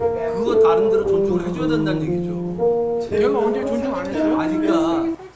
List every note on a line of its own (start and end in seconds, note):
0.00 0.51 A#3
0.51 1.03 A3
1.04 1.29 G3
1.29 1.55 F3
1.55 2.06 D#3
2.06 2.57 F3
2.58 3.10 A#3
3.10 3.62 G#3
3.62 4.13 C#4
4.14 4.65 D#4
4.65 5.15 E4